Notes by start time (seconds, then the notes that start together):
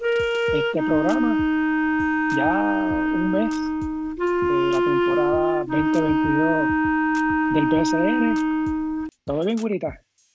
0.00 A#4
0.75 D#4
4.17 F4
5.65 D#4